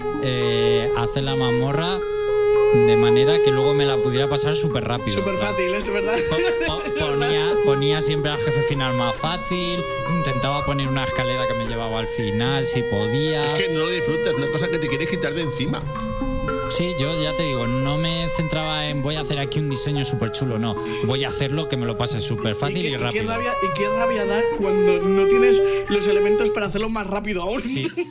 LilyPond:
\new Staff \with { instrumentName = "viola" } { \time 4/4 \tempo 4 = 72 gis'4. ais'8 gis'2~ | gis'2 c''4 ais'4 | gis'2 ais'8 c''8 cis''4~ | cis''4 c''4 ais'2~ |
ais'2. c''4~ | c''2. gis'4~ | gis'1 | cis''8 c''8 ais'8 gis'8 g'4 gis'4 | }